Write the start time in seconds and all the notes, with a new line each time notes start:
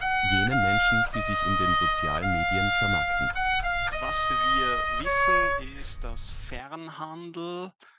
0.00 F#5
0.50 F5
1.13 D#5
2.21 F5
3.34 F#5
3.62 F5
3.91 D#5
5.04 C#5